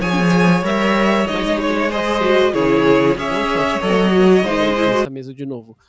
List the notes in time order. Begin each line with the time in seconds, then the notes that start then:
0.00 F3 G#4 C#5 G#5
0.62 G3 A#4 E5
1.26 G#3 D#4 D#5
1.61 C#5
1.89 G#4 C5 D#5
2.21 F#4
2.52 C#3 E4 G#4 C#5
3.17 C#4 G#4 C#5 E5
3.81 F#3 A4 D#5
4.11 F#4
4.43 G#3 D#4 C5
4.76 E4
4.91 F#4